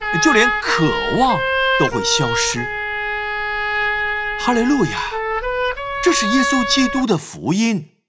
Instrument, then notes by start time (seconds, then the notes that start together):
oboe
0.00 G#4
0.64 A#4
1.28 C5
1.91 A#4
2.55 G#4
5.11 A4
5.41 B4
5.76 C#5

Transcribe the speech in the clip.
就连渴望都会消失。哈利路亚，这是耶稣基督的福音。